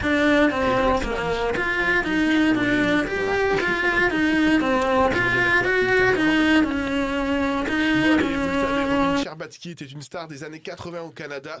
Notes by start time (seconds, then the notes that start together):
0.02 D4
0.50 C4
1.03 A#3
1.56 F4
2.03 D#4
2.55 D4
3.07 G4
3.60 F4
4.10 D#4
4.60 C4
5.14 F4
5.64 F#4
6.15 D#4
6.64 C#4
7.68 D#4
8.21 C#4